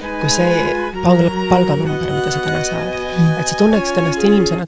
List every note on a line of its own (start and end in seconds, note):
0.00 0.92 G#3
0.00 0.46 D#4
0.00 0.92 B4
0.00 0.94 G#5
0.48 0.92 F4
0.92 1.84 F#3
0.92 3.69 F#4
0.92 1.86 A#4
0.92 1.85 A#5
1.85 3.71 B3
1.85 3.71 D#5
1.85 2.77 F#5
2.77 4.62 G#5
3.71 4.62 C#4
3.71 4.62 F4
3.71 4.16 C#5
4.16 4.62 G#4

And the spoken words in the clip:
kui see palganumber, mida sa täna saad mm.. et sa tunneksid ennast inimesena